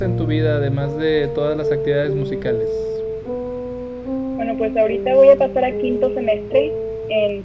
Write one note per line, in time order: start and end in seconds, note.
0.00 0.79 A#2
0.80 1.60 A#3
1.60 2.01 A3
2.05 2.43 G3
2.43 3.24 A3
3.25 4.05 B3
4.05 4.86 C4
4.86 5.67 G3
5.69 6.50 G#3
6.50 7.29 A3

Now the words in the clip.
en tu vida además de todas las actividades musicales? Bueno, pues ahorita voy a pasar a quinto semestre en